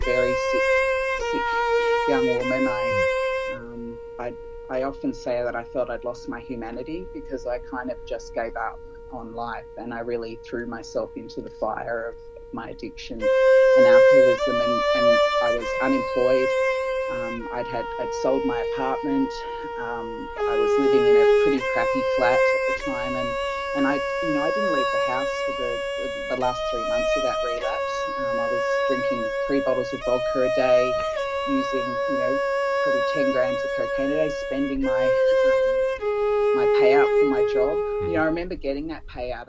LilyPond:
\new Staff \with { instrumentName = "violin" } { \time 4/4 \tempo 4 = 50 c''4 ais'4 c''4 ais'4~ | ais'1~ | ais'2. c''4 | d''4 c''4. ais'4.~ |
ais'4 gis'4 c''4 cis''4~ | cis''2 dis''4 cis''4~ | cis''4 dis''4 cis''2~ | cis''4 c''4 gis'2 | }